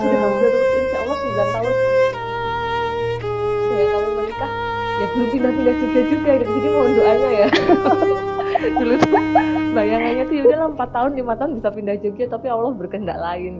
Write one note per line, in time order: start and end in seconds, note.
0.00 1.07 C5
1.07 1.60 C#5
1.63 2.13 C5
2.13 3.20 A#4
3.21 4.28 G#4
4.30 5.37 A#4
5.38 6.44 D#4
6.44 7.51 G#4
7.52 8.57 G4
8.57 10.71 D#4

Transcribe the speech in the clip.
sudah hampir insya Allah 9 tahun. Ya kami menikah ya belum pindah-pindah Jogja juga gitu jadi mohon doanya ya dulu tuh bayangannya tuh ya udah empat tahun lima tahun bisa pindah Jogja tapi Allah berkehendak lain